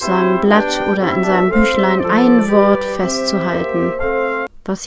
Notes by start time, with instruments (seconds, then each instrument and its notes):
0.00 tuba C4, trombone E4, horn G4, trumpet C5
0.48 tuba B3, trombone D4, trumpet G5
0.99 tuba C4, trombone E4, trumpet E5
1.22 tuba B3, trombone D4
1.47 tuba A3, trombone C4, horn C5, trumpet F5
1.75 tuba G3, trumpet E5
1.99 tuba F3, trombone A4, trumpet D5
2.47 tuba G3, trombone G4, horn B4
3.00 tuba C4, horn C5, trumpet E5
3.50 tuba A#3
3.99 tuba A3, trombone C4, trumpet F5